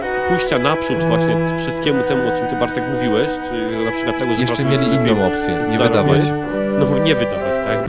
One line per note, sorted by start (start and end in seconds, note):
0.00 0.46 D#4
0.00 0.47 F#4
0.00 4.63 B4
0.00 0.48 F#5
0.46 0.92 E4
0.46 1.84 E4
0.46 1.84 G#5
0.95 1.87 E3
1.84 3.68 B3
1.84 3.68 D#4
1.84 3.69 F#5
3.68 4.61 E4
3.68 5.07 E4
3.68 4.62 G#5
4.62 5.10 C#4
4.62 6.47 A4
4.62 5.09 E5
5.07 6.91 D4
5.07 5.99 D4
5.07 6.48 F#5
5.99 6.45 D3
6.47 7.41 G3
6.47 7.38 B4
6.47 7.41 D5
6.91 7.84 G4
7.38 7.87 C4
7.38 7.61 C5
7.38 7.87 E5
7.62 7.85 B4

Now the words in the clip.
pójścia naprzód właśnie wszystkiemu temu, o czym ty Bartek mówiłeś, czyli na przykład tego, że Jeszcze mieli inną opcję, nie wydawać. No nie wydawać, tak?